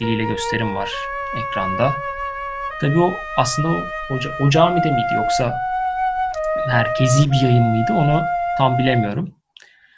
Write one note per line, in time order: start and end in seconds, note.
0.00 0.91 A#4
0.91 2.70 C#5
2.70 4.52 D#5
4.52 5.43 F5
5.46 6.33 F#5
6.33 7.24 D#5
7.29 9.10 F5